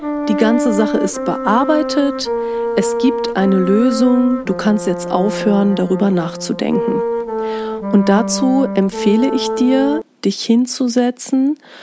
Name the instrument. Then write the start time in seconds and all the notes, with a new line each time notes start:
bassoon
0.00 D4
1.12 C4
2.24 A#3
3.37 C4
4.44 F3
6.70 A#3
7.25 A3
7.80 G3
8.90 A3